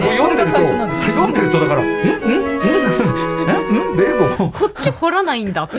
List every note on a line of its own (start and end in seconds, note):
0.00 0.20 B3
0.00 0.88 D#4
0.00 0.43 F#4
0.00 0.86 B4
0.22 0.44 A#3
0.44 0.65 G#3
0.44 0.88 G#4
0.65 0.87 F#3
0.86 1.28 E3
0.86 1.32 G#4
0.86 2.19 B4
0.86 1.29 E5
1.28 1.72 D#3
1.28 1.75 F#4
1.28 1.76 F#5
1.75 2.18 G#3
1.75 1.96 E4
1.75 2.20 G#5
1.96 2.18 D#4
2.20 2.63 A#3
2.20 2.61 C#4
2.20 2.84 C#5
2.20 2.42 F#5
2.44 2.59 E5
2.59 3.07 B3
2.59 2.81 D#4
2.59 3.03 D#5
2.81 3.03 F#4
2.81 3.49 B4
3.05 3.49 E3
3.05 3.49 G#4
3.05 3.93 C#5
3.49 3.93 F#3
3.49 4.36 F#4
3.49 3.94 A#4
3.94 4.36 B3
3.94 4.36 B4
3.94 4.36 D5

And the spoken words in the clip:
ね、これ読んでると読んでるとだから「んんんん。んんベレボーこっち掘らないんだって。